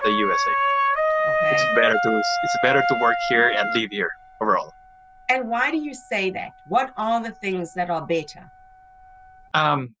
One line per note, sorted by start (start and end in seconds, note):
0.00 0.95 C#5
0.95 1.90 D#5
1.92 3.82 F5
3.82 9.52 F#5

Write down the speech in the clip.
the USA. Okay. It's better to it's better to work here and live here overall. And why do you say that? What are the things that are better? Um,